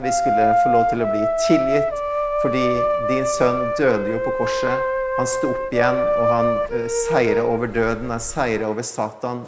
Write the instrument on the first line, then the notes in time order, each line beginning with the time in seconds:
flute
0.00 F5
0.97 E5
1.90 D5
3.82 C5
5.72 D5
6.69 A#4